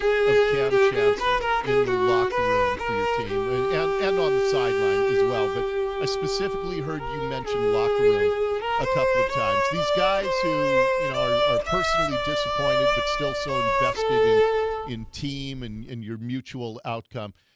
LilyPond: \new Staff \with { instrumentName = "violin" } { \time 4/4 \tempo 4 = 129 gis'4. g'8 gis'8 b'8 ais'8 gis'8 | fis'4 b'4 ais'4 g'4~ | g'1~ | g'2. ais'4 |
gis'2~ gis'8 ais'8 c''4 | cis''4 d''4 c''2 | d''4 e''4 d''2~ | d''4 cis''4 a'2 | }